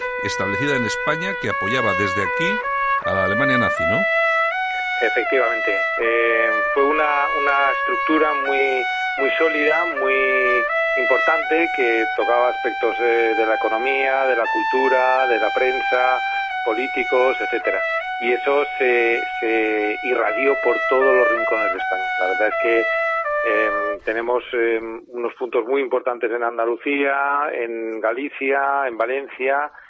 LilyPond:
\new Staff \with { instrumentName = "trumpet" } { \time 4/4 \tempo 4 = 80 b'2 cis''4 b'8 cis''8 | d''4 e''4 fis''4 e''4 | d''4 cis''2~ cis''16 fis''8.~ | fis''16 e''4 d''4 e''4 fis''8.~ |
fis''16 g''2. a''8.~ | a''16 g''4.~ g''16 fis''4. e''8 | fis''2. e''4 | d''8 e''8 fis''4 e''4 d''4 | }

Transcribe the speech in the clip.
establecida en España, que apoyaba desde aquí a la Alemania nazi, ¿no? Efectivamente. Eh, fue una, una estructura muy, muy sólida, muy importante, que tocaba aspectos eh, de la economía, de la cultura, de la prensa, políticos, etcétera. Y eso se, se irradió por todos los rincones de España. La verdad es que eh, tenemos eh, unos puntos muy importantes en Andalucía, en Galicia, en Valencia